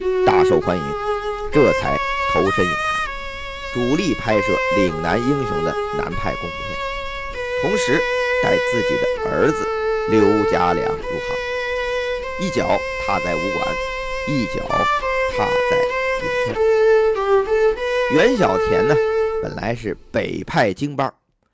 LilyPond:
\new Staff \with { instrumentName = "viola" } { \time 4/4 \tempo 4 = 98 fis'4 gis'4. c''8 cis''4 | dis''4 cis''2 c''4 | gis'2 cis''2 | b'2. a'4~ |
a'2 b'2 | c''1 | d''8 c''8 b'4 c''8 b'8 a'4 | g'8 a'8 b'4 a'2 | }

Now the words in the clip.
大受欢迎，这才投身影坛，主力拍摄岭南英雄的南派功夫片，同时。带自己的儿子刘家良入行，一脚踏在武馆，一脚踏在影圈。袁小田呢，本来是北派京班，